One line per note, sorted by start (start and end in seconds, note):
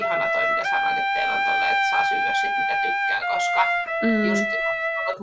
0.00 0.64 E5
0.64 3.21 G5
3.21 3.86 F5
3.87 5.13 E5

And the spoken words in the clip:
ihana toi, mitä sanoit, että teillä on tolle, että saa syödä sit mitä tykkää, koska mm. just että